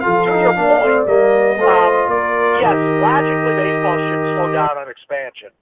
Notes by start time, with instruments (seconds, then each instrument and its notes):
0.00 tuba F3, trombone F4, horn A4, trumpet F5
0.31 trombone D#4
0.55 tuba A#3, trombone D4, horn D5
0.80 tuba A3, trombone C4
1.06 tuba G3, trombone A#3, trumpet D#5
1.58 tuba A3, trombone F4, horn C5
2.08 tuba A#3, horn A#4, trumpet D5
2.61 tuba D#3, trombone G4, trumpet D#5